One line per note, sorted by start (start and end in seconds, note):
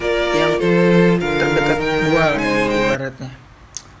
0.00 0.59 A#3
0.00 1.76 F4
0.00 0.59 A#4
0.00 0.59 D5
0.59 1.21 F3
0.59 1.18 A4
0.59 1.19 C5
1.20 1.78 D3
1.20 2.39 A#4
1.20 1.79 F5
1.78 2.34 D#3
1.78 2.95 D#4
1.78 2.38 G5
2.34 2.93 G#3
2.34 2.68 G#5
2.42 2.95 C5
2.69 2.95 G5